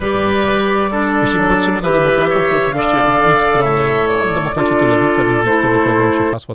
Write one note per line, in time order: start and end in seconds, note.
0.00 1.36 G3
0.00 0.91 G4
0.00 0.90 B4
0.00 1.83 D5
0.91 1.82 D4
0.91 1.82 A4
1.37 1.82 F#3
1.82 2.72 E3
1.82 2.73 G4
1.82 2.27 B4
1.82 2.71 E5
2.29 2.75 C#5
2.71 3.62 D3
2.71 4.55 A4
2.71 3.64 D5
2.71 3.61 F5
3.61 4.53 A2
3.61 4.55 C#5
3.61 4.07 E5
4.07 5.43 D5
4.55 5.45 D4
4.55 5.46 F4
4.55 6.33 A4
5.45 6.33 A3
5.45 6.33 E4
5.45 6.33 C5